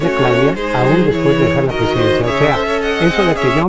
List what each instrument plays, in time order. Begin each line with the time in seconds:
0.00 cello A3, viola C#4, violin F#4 C#5
0.54 cello G#3, viola D#4, violin G#4 C5
0.81 cello F#3
1.10 cello E3, viola E4, violin C#5
1.69 cello D#3, viola F#4, violin A#4 D#5
1.95 violin C5
2.22 cello C#3, viola G#4, violin C#5 E5
2.52 cello C#4, viola A4, violin C5
2.66 violin C#5
2.81 violin D#5 F#5
3.07 cello C4, viola G#4
3.35 cello C#4, violin C#5 E5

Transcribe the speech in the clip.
de Claudia aún después de dejar la presidencia. O sea, eso de que yo